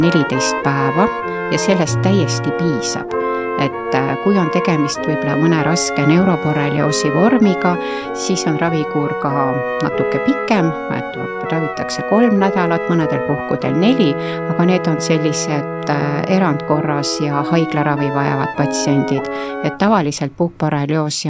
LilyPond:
<<
  \new Staff \with { instrumentName = "trumpet" } { \time 4/4 \tempo 4 = 97 ais'8 c''8 cis''4 c''4 ais'4~ | ais'4 c''4 cis''2 | dis''4 f''4 fis''4 dis''4 | f''8 gis''8 fis''2 dis''4 |
e''4 fis''4. e''8 dis''4 | e''4 dis''4 e''2~ | e''1 | fis''4 a''4 gis''8 fis''8 e''8 fis''8 | }
  \new Staff \with { instrumentName = "horn" } { \time 4/4 f'8 a'8 ais'4 a'4 f'4~ | f'2. ais'4 | gis'2 ais'4 gis'4~ | gis'4 fis'4 ais'4 b'4~ |
b'4 cis''4 ais'4 b'4~ | b'1~ | b'1~ | b'4 a'4 gis'2 | }
  \new Staff \with { instrumentName = "trombone" } { \time 4/4 cis'8 dis'8 f'4. dis'8 cis'4~ | cis'4 c'4 ais4 f'4 | dis'4 cis'2 c'4 | cis'2 fis'2 |
gis'4 cis'4 fis'2 | gis'4 a'8 fis'8 gis'2~ | gis'1 | fis'4 e'4 dis'4 cis'4 | }
  \new Staff \with { instrumentName = "tuba" } { \time 4/4 cis'8 c'8 ais4 f4 ais,4 | ais4 a4 ais2 | c'4 cis'4 fis4 gis4 | cis'8 b8 ais4 fis4 b4 |
gis4 ais4 fis4 b4 | gis4 b4 e2~ | e2. e'4 | dis'4 cis'4 c'4 cis'4 | }
>>